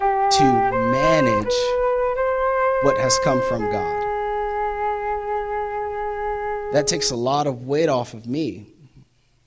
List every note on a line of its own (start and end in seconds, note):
0.00 0.71 G4
0.71 1.42 C5
1.44 2.15 B4
2.15 3.57 C5
3.57 7.14 G#4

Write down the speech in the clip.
to manage what has come from God. That takes a lot of weight off of me.